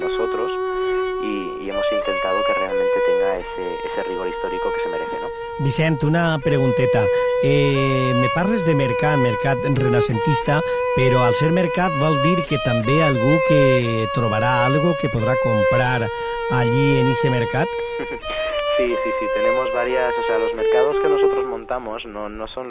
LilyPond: \new Staff \with { instrumentName = "violin" } { \time 4/4 \tempo 4 = 89 fis'2~ fis'8 d''8 cis''4 | b'4 ais'2.~ | ais'4. b'2 cis''8~ | cis''8 b'2 gis'8 ais'8 b'8~ |
b'4. cis''4 dis''8 cis''8 c''8~ | c''8 cis''2 c''4 ais'8~ | ais'2. dis''8 d''8 | c''4. ais'4 a'8 g'4 | }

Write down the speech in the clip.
nosotros y, y hemos intentado que realmente tenga ese, ese rigor histórico que se merece, ¿no? Vicent, una pregunteta. Eh, me parles de mercat, mercat renacentista, però al ser mercat vol dir que també algú que trobarà algo que podrà comprar allí en ese mercat? Sí, sí, sí, tenemos varias, o sea, los mercados que nosotros montamos no, no son